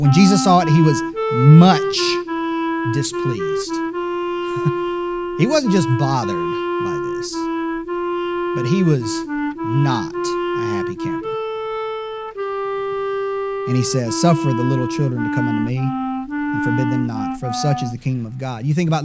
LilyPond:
\new Staff \with { instrumentName = "clarinet" } { \time 4/4 \tempo 4 = 107 c'4 e'4 a'4 g'8 f'8 | e'4. f'8 g'8 e'8 f'4~ | f'2 e'4 f'4~ | f'4 e'4 f'2 |
e'8 d'8 e'4 f'4. e'8 | a'2 g'2~ | g'4 e'2 d'4 | c'4 d'4. c'8 b4 | }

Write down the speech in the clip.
when Jesus saw it, he was much displeased. he wasn't just bothered by this, but he was not a happy camper. And he says, Suffer the little children to come unto me and forbid them not, for of such is the kingdom of God. You think about